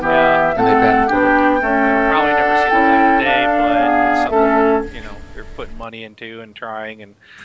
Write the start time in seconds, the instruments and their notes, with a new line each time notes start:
0.00 bassoon E3, clarinet B3, oboe G4, flute E5
0.56 bassoon A3, clarinet C4, oboe A4, flute F#5
1.06 bassoon B3, clarinet D4, oboe G4, flute G5
1.60 clarinet A3, bassoon C#4, oboe A4
2.15 clarinet D4, bassoon D4, flute F#5
2.69 bassoon C#4, clarinet E4, flute G5
3.23 clarinet D4, bassoon D4, flute F5
3.77 clarinet B3, oboe G#4
4.28 bassoon A3, clarinet C#4, oboe A4, flute E5